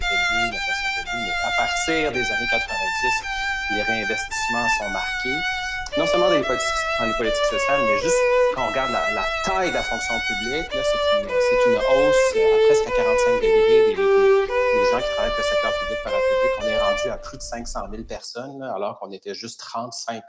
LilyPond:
\new Staff \with { instrumentName = "violin" } { \time 4/4 \tempo 4 = 112 f''4 g''4 f''2 | g''4 a''4 g''2 | a''4 fis''2 d''4 | e''4. d''8 cis''4 b'4 |
e''2 fis''2 | d''4 b'4 c''4 a'4 | b'4 a'4 g'4 b'4 | d''2 c''4 d''4 | }